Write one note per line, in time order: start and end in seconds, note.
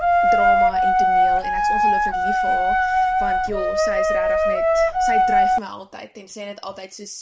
0.00 0.70 F5
0.70 1.40 F#5
1.41 2.10 G#5
2.10 3.49 F#5
3.50 4.55 D#5
4.55 4.90 E5
4.92 5.58 F#5